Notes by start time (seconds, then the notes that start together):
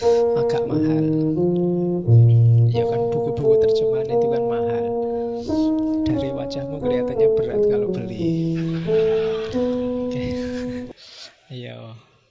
0.01 A#3
0.71 D#3
1.35 F3
2.06 A#2
2.73 A#3
3.42 A3
4.09 A#3
5.48 D#4
6.12 C#4
6.82 B3
7.15 A3
7.52 G#3
7.86 F#3
8.18 E3
8.85 A3
9.52 B3